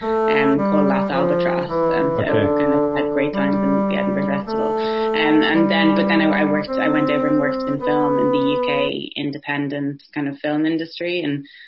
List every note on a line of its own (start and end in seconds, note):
0.01 0.56 A3
0.56 1.11 G3
1.11 1.67 F3
1.67 2.23 E3
2.25 3.32 D3
3.32 4.43 G3
4.45 5.53 A3
5.53 6.64 G3
6.67 7.78 C4
7.79 8.89 B3